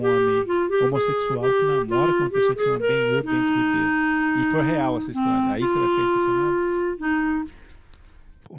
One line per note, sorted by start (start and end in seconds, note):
0.00 0.46 G4
0.46 0.69 F4
0.69 0.92 G4
0.92 1.38 G#4
1.39 1.86 G4
1.87 2.30 F4
2.30 2.53 G4
2.55 2.79 G#4
2.79 3.23 A#4
3.23 5.09 D#4
5.11 5.58 C4
5.58 6.97 F4
6.97 7.44 D#4